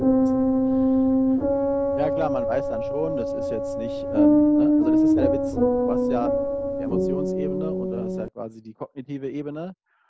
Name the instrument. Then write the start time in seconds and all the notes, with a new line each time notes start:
tuba
0.00 C4
1.40 C#4
4.14 D4
4.81 D#4
5.19 C#4
5.55 B3
6.20 C#4
6.90 F#3